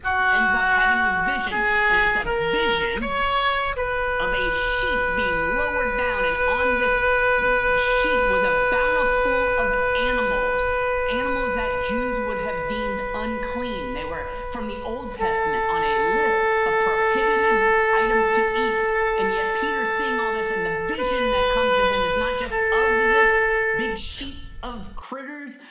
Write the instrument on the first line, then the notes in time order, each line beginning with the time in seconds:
oboe
0.03 F#4
1.50 G#4
2.25 A#4
3.01 C#5
3.76 B4
15.18 A4
20.97 B4
22.50 A4